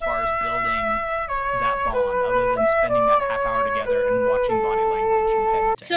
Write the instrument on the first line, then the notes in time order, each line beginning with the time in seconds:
flute
0.00 E5
1.28 C#5
1.93 B4
2.56 E5
2.88 D5
3.20 C#5
3.85 B4
4.49 A4